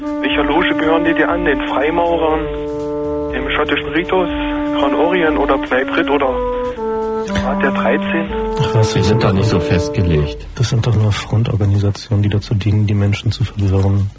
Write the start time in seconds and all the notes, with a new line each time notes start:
0.00 D4
2.07 D3
4.13 D4
5.71 C#4
6.20 B3
6.75 A3
7.26 G3
8.28 A3
9.32 D3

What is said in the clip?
Welcher Loge gehören die dir an? Den Freimaurern, dem schottischen Ritus, Crown Orient oder Bneibrit oder Rat der 13? Ach was, Wir sind doch nicht so festgelegt. Das sind doch nur Frontorganisationen, die dazu dienen, die Menschen zu verwirren.